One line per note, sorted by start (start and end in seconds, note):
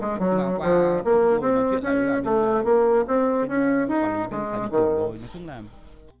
0.00 0.19 G#3
0.19 0.59 F#3
0.62 1.03 F3
1.04 1.40 A#3
1.40 1.81 C4
1.82 2.23 C#4
2.24 2.64 A3
2.64 3.05 A#3
3.07 3.47 C4
3.47 3.88 C#4
3.88 4.28 D#4
4.30 4.70 G#3
4.70 5.11 D#3